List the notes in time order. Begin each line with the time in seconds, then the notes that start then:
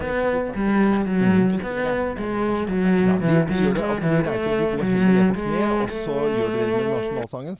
0.00 B3
0.55 G3
1.05 F#3
1.62 B3
2.17 G#3
2.67 F#3
3.20 E3
3.48 F#3
3.76 G#3
4.01 E3
4.24 A3
4.80 F#3
5.34 G#3
5.89 A3